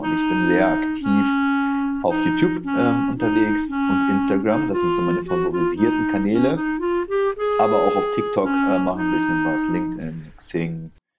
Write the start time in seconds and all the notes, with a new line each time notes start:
0.00 D#4
1.00 C#4
2.06 D#4
2.63 C#4
3.16 D#4
3.67 C#4
4.45 D#4
4.71 F4
5.25 F#4
5.50 F4
5.74 D#4
6.31 C#4
6.54 D#4
6.79 F4
7.07 G4
7.36 G#4
8.40 C#4
8.93 D#4